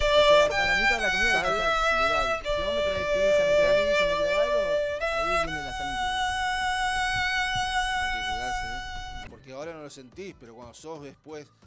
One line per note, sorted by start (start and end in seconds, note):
0.00 0.48 D5
0.50 0.98 G5
0.98 1.43 F#5
1.43 2.40 E5
2.44 5.00 D5
5.00 5.47 E5
5.47 9.25 F#5